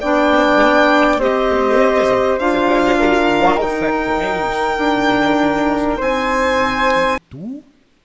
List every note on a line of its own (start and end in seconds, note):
0.00 1.18 B3
0.00 1.20 D4
0.00 1.20 D5
0.00 1.20 G5
1.18 2.38 C4
1.18 2.40 G4
1.18 2.98 C5
1.18 2.39 D#5
2.39 3.59 D4
2.39 3.60 F4
2.39 3.58 F5
2.98 5.97 A#4
3.60 7.18 D#4
3.60 4.78 D#4
3.60 6.01 G5
4.78 5.98 D4
5.97 7.18 C4
5.97 7.17 C5
5.97 7.18 G#5